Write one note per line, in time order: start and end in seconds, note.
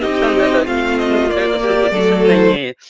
0.00 0.66 C4
0.00 0.65 D#4
0.00 0.64 G4
0.00 0.64 D#5
0.64 1.30 A3
0.64 1.27 C4
0.64 1.59 F4
0.64 0.98 F5
0.98 1.30 D#5
1.27 1.91 A#3
1.27 2.26 D5
1.61 1.91 G4
1.91 2.55 F#3
1.91 2.55 A3
1.91 2.55 A4
2.26 2.57 C5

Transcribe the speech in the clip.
नुकसान झालं की कृष्ण हृदयात असून तो दिसत नाहीये.